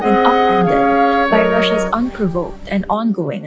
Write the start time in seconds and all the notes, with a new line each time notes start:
0.00 C4 G#4 D#5 F#5
0.63 C#4 C#5 F5
1.28 F#3 A#4 D#5